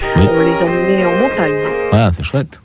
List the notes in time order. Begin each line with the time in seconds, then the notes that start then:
0.00 D#4 G4 A#4 D#5
0.34 C#4
0.66 C4 C5
0.97 A#3
1.32 G#3 G#4
1.68 A#3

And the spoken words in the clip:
Oui. On les emmenait en montagne, Ah, c'est chouette.